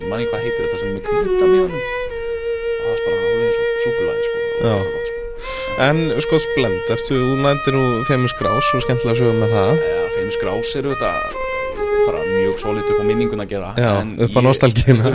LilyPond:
\new Staff \with { instrumentName = "viola" } { \time 4/4 \tempo 4 = 143 ais'2~ ais'8 gis'8 fis'4 | b'4 ais'2.~ | ais'1~ | ais'4 c''4 ais'2~ |
ais'4 dis''2. | d''4 ais'2.~ | ais'2 dis''4 c''4 | gis'4 ais'4 gis'2 | }